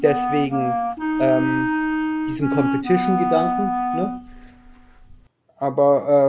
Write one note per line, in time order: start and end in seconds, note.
0.00 0.47 B3
0.47 0.94 A#3
0.97 2.37 D#4
2.37 2.81 C#4
2.81 4.22 B3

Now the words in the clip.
deswegen ähm, diesen Competition-Gedanken. Ne? Aber